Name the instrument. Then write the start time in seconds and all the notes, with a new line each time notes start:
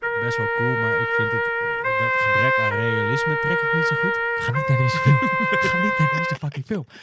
trumpet
0.02 A#4
1.83 C5
2.70 A#4
4.54 C5